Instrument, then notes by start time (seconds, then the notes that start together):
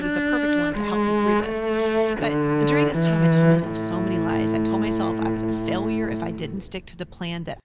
cello
0.00 D4
0.75 G#3
1.43 A3
2.20 D3
2.93 E3
3.62 A2